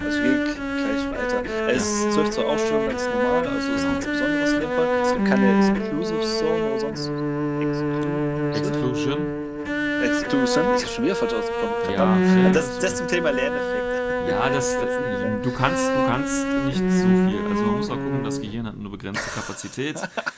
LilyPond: \new Staff \with { instrumentName = "cello" } { \time 4/4 \tempo 4 = 104 d'4 cis'4 b8 a8 gis4 | a4 b4 cis'4 d'4 | b4 g4 a2 | d1~ |
d8. d'4 b4 ais4~ ais16~ | ais8. fis4 b2~ b16~ | b2. c'4 | cis'4 fis4 gis4 cis4 | }